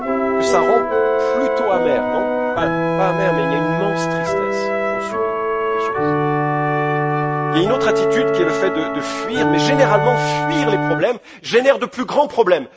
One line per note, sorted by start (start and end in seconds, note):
0.00 0.45 C4
0.00 0.87 G4
0.00 0.85 E5
0.07 1.71 E4
0.46 0.88 B3
0.87 1.71 A3
0.87 1.68 C5
0.87 2.59 F#5
1.68 2.56 B3
1.68 2.55 D#4
1.68 5.07 B4
2.57 4.26 E3
2.57 5.94 E4
2.57 4.26 G#5
4.26 5.10 G3
4.26 5.10 E5
5.10 5.95 A3
5.10 11.01 A4
5.10 5.93 C#5
5.93 7.64 D3
5.93 7.63 F#4
5.93 7.62 D5
7.63 9.33 A3
7.63 9.32 C#4
7.63 9.33 E5
9.33 11.01 D3
9.33 11.01 D4
9.33 11.01 F#5